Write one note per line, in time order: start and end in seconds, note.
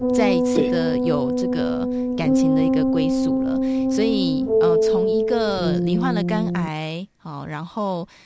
0.00 2.22 B3
2.24 4.46 C4
4.46 5.57 A3
5.58 6.68 F3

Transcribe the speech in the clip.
再一次的有这个感情的一个归宿了，所以呃，从一个罹患了肝癌，好，然后。